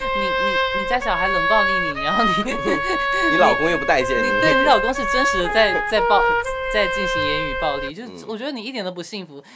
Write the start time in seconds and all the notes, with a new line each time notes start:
0.00 C5
1.00 C#5
1.95 D#5
2.49 C#5
3.99 C5
4.94 C#5
5.43 G#4
5.95 A#4
6.44 C5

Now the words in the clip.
你你你家小孩冷暴力你，然后你你老公又不待见你，对你老公是真实的在 在暴在进行言语暴力，就是我觉得你一点都不幸福。